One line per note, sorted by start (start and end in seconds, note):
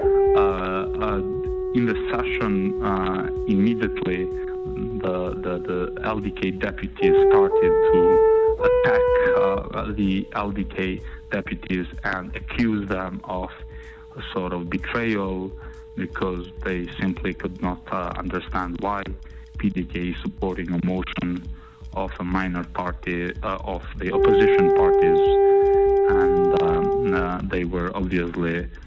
0.00 0.54 G4
0.54 6.97 F#4
6.99 7.50 G4
7.50 8.57 A4
8.59 9.63 B4
9.63 24.10 A4
24.11 27.32 G4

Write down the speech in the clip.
uh, uh, in the session, immediately, the, the, the, LDK deputies started to attack the LDK deputies and accuse them of a sort of betrayal because they simply could not uh, understand why PDK is supporting a motion of a minor party uh, of the opposition parties and um, uh, they were obviously